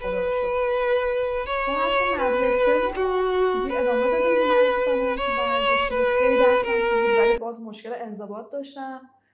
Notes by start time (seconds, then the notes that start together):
0.00 B4
1.46 C#5
2.18 B4
2.95 F#4
3.69 B4
5.16 C#5
5.90 B4
6.63 A#4